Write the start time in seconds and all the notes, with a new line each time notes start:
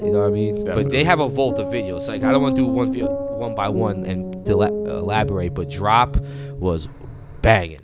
0.00 G#3
0.76 C#3
1.47 C#4
2.22 C4
3.00 C#4
3.71 F#3
4.45 G#3
5.15 C#3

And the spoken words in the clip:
You know what I mean? But they have a vault of videos. So, like I don't want to do one video, one by one and dela- elaborate, but Drop was banging.